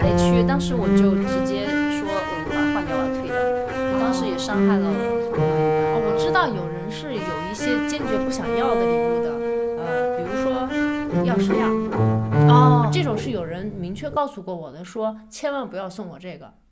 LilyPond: \new Staff \with { instrumentName = "double bass" } { \time 4/4 \tempo 4 = 146 f2 g4 c'4 | d'4 dis'4 d'4 c'4 | b4 c'2 g4 | ais4 dis2.~ |
dis4. dis'4 d'4 c'8~ | c'8 ais2.~ ais8 | b4 c'4 d'4 f8 g8 | a4 a,4 d2 | }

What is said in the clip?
雷区。当时我就直接说，我我把它换掉，把它退掉。就当时也哦伤害到了另外一半。哦，我知道有人是有一些坚决不想要的礼物的，呃，比如说钥匙链儿，哦，这种是有人明确告诉过我的，说千万不要送我这个